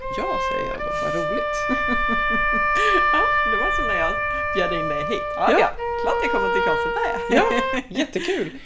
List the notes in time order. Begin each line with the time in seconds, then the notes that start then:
0.00 C5
0.78 D5
5.78 A#4
7.36 C5